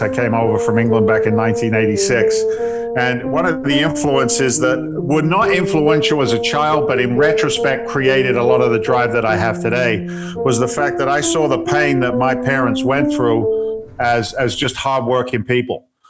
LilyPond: \new Staff \with { instrumentName = "tuba" } { \time 4/4 \tempo 4 = 139 c'4 ais4 a4 ais4 | a8 g8 a4 ais4. c'8~ | c'8 d'4 ais4 dis4 f8~ | f8 g4 a4 ais4 a8 |
g8 a4 ais4 g4 a8~ | a8 ais4 f2~ f8 | ais4 f'4 e'4 f'4 | b4 c'4 d'4 a4 | }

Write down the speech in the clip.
I came over from England back in 1986 and one of the influences that were not influential as a child, but in retrospect created a lot of the drive that I have today was the fact that I saw the pain that my parents went through as, as just hardworking people.